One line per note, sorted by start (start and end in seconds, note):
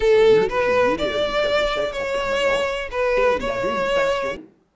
0.00 0.48 A4
0.49 0.97 B4
0.98 1.92 D5
1.92 2.89 C#5
2.91 3.39 B4
3.40 4.36 C#5